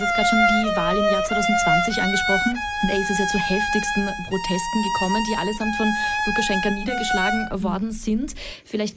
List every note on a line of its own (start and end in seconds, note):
0.00 0.63 F5
0.63 1.27 D#5
1.28 1.89 F5
1.89 2.53 F#5
2.55 4.31 G#5
4.31 5.58 A#5
5.60 6.87 G#5
6.87 7.51 F#5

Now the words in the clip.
jetzt gerade schon die Wahl im Jahr 2020 angesprochen. Da ist es ja zu heftigsten Protesten gekommen, die allesamt von Lukaschenka niedergeschlagen worden sind. Vielleicht